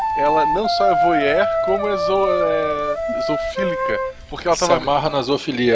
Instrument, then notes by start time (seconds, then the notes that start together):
flute
0.00 A5
0.62 F5
1.19 E5
1.78 D5
2.94 E5
3.55 C5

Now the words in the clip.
ela não só é voyeur, como é, zo, é zoofílica. Porque ela Se tava, amarra na zoofilia.